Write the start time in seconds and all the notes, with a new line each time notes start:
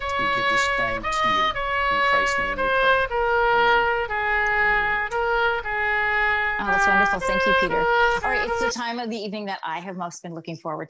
0.00 C#5
1.03 D#5
1.54 C#5
2.56 C5
3.10 A#4
4.08 G#4
5.10 A#4
5.64 G#4
6.65 G4
7.21 C5
7.69 A#4
8.21 G#4
8.46 A#4